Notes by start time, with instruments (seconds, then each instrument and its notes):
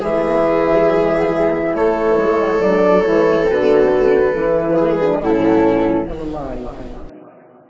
0.00 bassoon E3, horn E4, viola G#4, flute E5
1.75 bassoon A3, viola A4, flute C#5
2.16 bassoon G#3
2.61 bassoon F#3, horn D4, flute D5
3.01 bassoon E3, horn E4, flute C#5
3.48 bassoon D3, horn F#4, flute B4
4.34 bassoon E3, horn E4
4.76 viola G#4
5.01 horn D4
5.20 bassoon A2, horn C#4, viola E4, flute A4